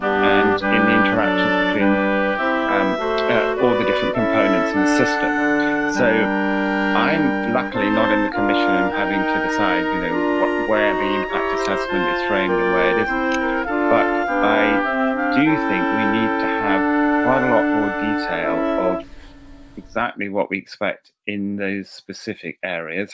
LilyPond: <<
  \new Staff \with { instrumentName = "clarinet" } { \time 4/4 \tempo 4 = 101 g'4 b'4 d''4 b'4 | e''2 d''4 e''4 | fis''2 g''2~ | g''4 a''4 f''4 g''4 |
ais''1 | a''4 g''2 f''4~ | f''4 e''8 f''8 g''2 | fis''2. e''4 | }
  \new Staff \with { instrumentName = "oboe" } { \time 4/4 d'4 g'4 a'4 g'4~ | g'4 c''4 b'4 a'4~ | a'2 ais'2~ | ais'4 c''4 ais'2~ |
ais'2~ ais'8 c''8 cis''8 c''8~ | c''4 d''4 c''8 ais'8 a'4 | g'2 a'2~ | a'1 | }
  \new Staff \with { instrumentName = "clarinet" } { \time 4/4 b4 d'2. | e'4 fis'2 e'4 | d'1~ | d'4 dis'4 f'4 dis'4~ |
dis'4 f'4 fis'4 g'4 | f'2 e'4 f'4 | d'4 c'8 d'8 e'2 | d'2. e'4 | }
  \new Staff \with { instrumentName = "bassoon" } { \time 4/4 g,4 g4 fis4 g4 | c'8 b8 a4 b4 cis'4 | d'4 d4 g2~ | g4 c'4 d'4 dis'4~ |
dis'4 d'4 dis'4 e'4 | f'4 ais4 c'4 d'4 | b4 c'4 cis'2 | d'2. cis'4 | }
>>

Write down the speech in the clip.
and in the interactions between um, uh, all the different components in the system. So I'm luckily not in the commission and having to decide, you know, where the impact assessment is framed and where it isn't. But I do think we need to have quite a lot more detail of exactly what we expect in those specific areas.